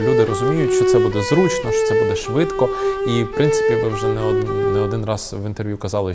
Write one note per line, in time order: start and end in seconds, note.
0.00 0.28 A4
0.29 0.56 G4
0.56 1.11 F#4
1.11 1.63 B4
1.63 2.19 A4
2.24 3.32 G4
3.32 3.88 A4
3.90 4.18 G4
4.19 4.45 F#4
4.45 5.01 G4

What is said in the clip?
люди розуміють, що це буде зручно, що це буде швидко. І в принципі, ви вже не один, не один раз в інтерв'ю казали,